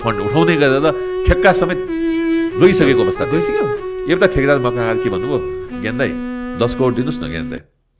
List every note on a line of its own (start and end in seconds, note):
0.00 0.63 G#4
0.65 1.87 F#4
1.87 2.50 E4
2.51 3.14 F#4
3.15 3.78 G#4
3.79 5.68 F#4
5.69 7.58 B3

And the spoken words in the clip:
फन्ड उठाउने गरेर ठेक्का समेत गइसकेको अवस्था गइसक्यो? एउटा ठेकेदार मका के भन्नुभयो? ज्ञान दाई दस करोड दिनुहोस् न ज्ञान दाई